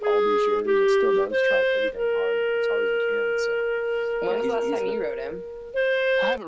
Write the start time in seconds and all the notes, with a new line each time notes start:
0.00 G#4
0.64 G4
1.30 C5
1.92 A#4
5.74 C5